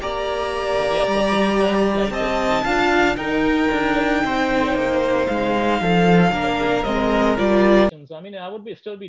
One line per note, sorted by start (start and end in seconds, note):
0.00 1.07 A#3
0.00 2.63 G4
0.00 2.12 D5
0.00 2.11 A#5
1.07 2.10 G3
2.10 2.63 C4
2.10 2.64 D#5
2.10 3.16 A5
2.64 3.16 D4
2.64 3.16 F4
2.64 3.16 F5
3.16 3.69 D#4
3.16 6.32 D#4
3.16 4.22 A#4
3.16 5.26 G5
3.71 4.24 D4
4.24 4.74 C4
4.24 5.80 C5
4.74 5.27 A#3
5.26 5.80 G#3
5.26 6.83 F5
5.80 6.31 F3
5.80 6.33 A4
6.31 6.84 A#3
6.31 6.85 D4
6.31 7.89 A#4
6.83 7.38 G#3
6.83 7.37 C4
6.83 7.36 D#5
7.37 7.89 G3
7.37 7.89 F4
7.37 7.89 D5